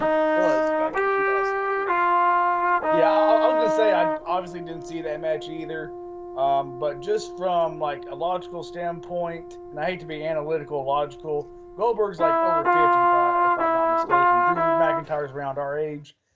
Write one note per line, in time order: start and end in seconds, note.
0.00 0.92 D#4
0.94 1.88 G4
1.88 2.81 F4
2.82 4.20 D#4
4.20 12.16 F4
12.19 12.65 E4
12.65 13.59 F4
13.59 14.06 E4
14.10 14.56 F4
14.56 15.03 E4